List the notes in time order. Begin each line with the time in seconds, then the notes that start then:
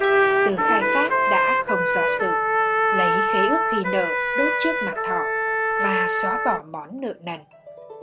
0.00 G4
0.57 A4
0.80 B4
1.10 C5
1.67 B4
2.19 A4
3.84 B4
4.95 A4